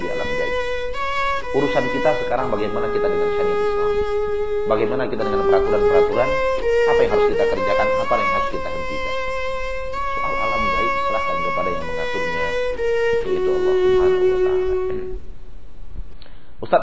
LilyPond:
\new Staff \with { instrumentName = "viola" } { \time 4/4 \tempo 4 = 127 b'2 cis''4 b'4~ | b'4 gis'2.~ | gis'2. g'4 | gis'4 c''4 ais'4 gis'8 ais'8 |
c''4 cis''4 c''2~ | c''4 cis''2.~ | cis''4 b'2 ais'4 | fis'1 | }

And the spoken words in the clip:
di alam gaib. Urusan kita sekarang bagaimana kita dengan syariat Islam. Bagaimana kita dengan peraturan-peraturan, apa yang harus kita kerjakan, apa yang harus kita hentikan. Soal alam gaib serahkan kepada yang mengaturnya, yaitu Allah Subhanahu wa taala. Ustaz